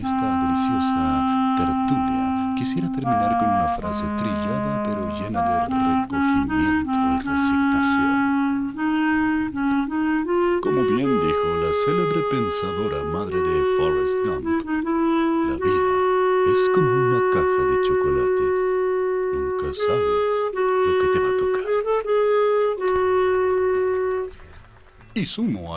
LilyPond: \new Staff \with { instrumentName = "clarinet" } { \time 4/4 \tempo 4 = 79 c'1 | ais4 gis2 ais8 c'8 | cis'8 dis'8 c'8 cis'2 dis'8~ | dis'8 cis'8 dis'8 f'8 fis'8 gis'4.~ |
gis'4. fis'4. e'16 dis'16 e'8~ | e'8 fis'2.~ fis'8~ | fis'2 gis'4 fis'4~ | fis'8 gis'16 a'16 gis'4 fis'2 | }